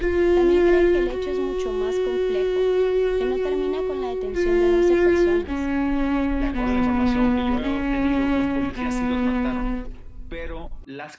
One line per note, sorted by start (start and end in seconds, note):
0.00 1.09 F4
1.11 4.34 F#4
4.34 5.43 F4
5.47 6.54 C#4
6.54 7.63 B3
7.63 8.72 C#4
8.75 9.84 B3